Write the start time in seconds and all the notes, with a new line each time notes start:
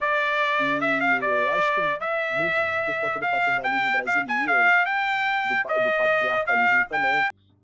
0.00 D5
0.81 E5
1.00 F5
1.21 D5
2.00 E5
3.21 F5
3.63 G5
4.05 F5
4.28 G#5
4.47 F5
4.85 G5
5.68 D#5
6.46 F5
6.92 G5